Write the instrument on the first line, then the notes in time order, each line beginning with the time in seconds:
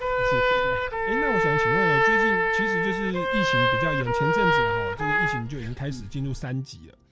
oboe
0.00 B4
0.91 A4
3.13 C5
4.05 A#4
4.98 G#4